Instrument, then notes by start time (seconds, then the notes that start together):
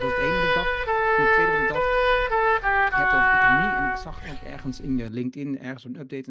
oboe
0.00 B4
0.86 A4
1.74 B4
2.30 A4
2.62 G4
2.91 F#4